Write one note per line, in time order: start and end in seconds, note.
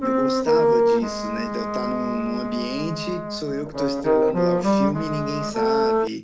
0.00 0.44 C4
0.44 1.00 A#3
1.00 3.68 G#3
3.73 4.02 C#3
4.03 4.33 D#3
4.33 4.62 F3
4.62 4.92 G3
4.93 5.52 G#3
5.53 6.07 A3